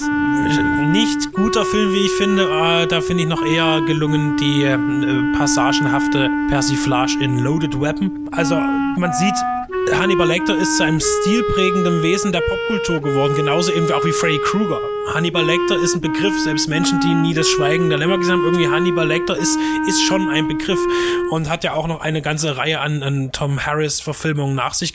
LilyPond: \new Staff \with { instrumentName = "clarinet" } { \time 4/4 \tempo 4 = 90 d'2 fis'2~ | fis'4 e'4 d'2~ | d'1~ | d'8 cis'4 b4 fis'8 f'8 dis'8~ |
dis'8 gis'2 ais'4 gis'8~ | gis'2. f'4 | dis'4 cis'4 fis'4 f'4~ | f'4 dis'2 f'4 | }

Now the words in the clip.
nicht guter Film, wie ich finde, äh, da finde ich noch eher gelungen die äh, passagenhafte Persiflage in Loaded Weapon. Also, man sieht Hannibal Lecter ist zu einem stilprägenden Wesen der Popkultur geworden, genauso eben auch wie Freddy Krueger. Hannibal Lecter ist ein Begriff, selbst Menschen, die nie das Schweigen der Lämmer gesehen haben, irgendwie Hannibal Lecter ist, ist schon ein Begriff und hat ja auch noch eine ganze Reihe an, an Tom Harris Verfilmungen nach sich